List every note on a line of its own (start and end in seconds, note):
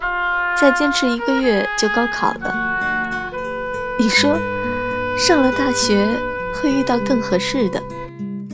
0.00 1.17 F4
1.18 1.42 A#4
1.42 2.37 G#4
2.40 3.32 F#4
3.32 8.08 B4